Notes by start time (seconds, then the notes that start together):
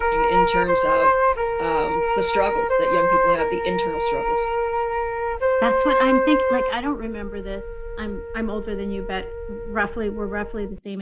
0.00 A#4
0.67 C5
1.36 A#4
2.69 C5
3.37 A#4
5.40 C5
6.74 A#4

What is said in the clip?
in terms of um, the struggles that young people have, the internal struggles. That's what I'm thinking. Like, I don't remember this. I'm I'm older than you, but roughly we're roughly the same